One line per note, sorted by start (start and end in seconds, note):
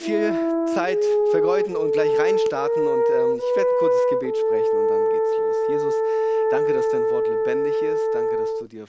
0.00 0.83 E4
0.83 1.67 G#4
1.70 2.54 A4
2.54 3.38 A#4
3.38 4.23 B4
4.23 8.67 A4